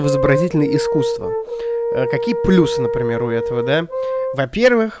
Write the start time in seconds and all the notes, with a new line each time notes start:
0.00 C5
0.50 A#4
1.20 A4
1.47 A#4
3.88 C5